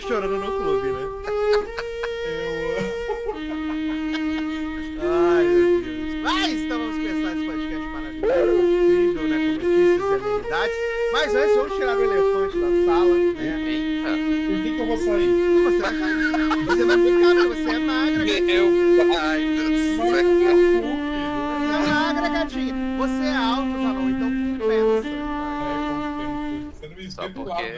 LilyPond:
\new Staff \with { instrumentName = "viola" } { \time 4/4 \tempo 4 = 72 g'4. gis'8 ais'2 | dis'2 f'4 dis'4~ | dis'2 f'4 dis'8 f'8 | g'16 gis'16 ais'4 gis'8 g'4 f'4 |
dis'2 f'4 dis'4 | f'4 dis'4 f'4 dis'4 | f'4 d'2 c'4~ | c'4. a8 d'2 | }